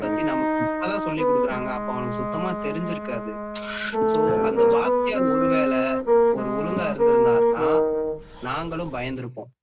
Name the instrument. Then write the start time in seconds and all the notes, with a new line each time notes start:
bassoon
0.00 D#4
1.17 B3
1.49 G#3
3.91 A3
4.55 A#3
4.82 B3
5.12 C4
6.05 A#3
6.34 G#3
6.97 A#3
7.56 D#3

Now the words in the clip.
பத்தி நமக்கு இப்பதான் சொல்லி கொடுக்குறாங்க. அப்ப அவனுக்கு சுத்தமா தெரிஞ்சிருக்காது. சோ அந்த வாத்தியார் ஒருவேளை ஒரு ஒழுங்கா இருந்திருந்தாருன்னா நாங்களும் பயந்திருப்போம்.